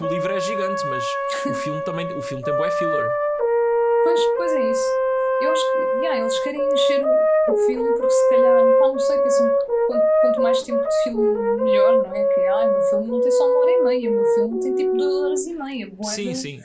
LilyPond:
\new Staff \with { instrumentName = "horn" } { \time 4/4 \tempo 4 = 124 cis''1~ | cis''4 d''2 ais'4~ | ais'4 c''2.~ | c''4. cis''4 dis''4 gis'8 |
ais'8 c''2 cis''4. | ais'8 dis''4 c''8 cis''8 dis''8 gis'8 ais'8 | c''4 cis''2 b'4~ | b'4 ais'4 fis'2 | }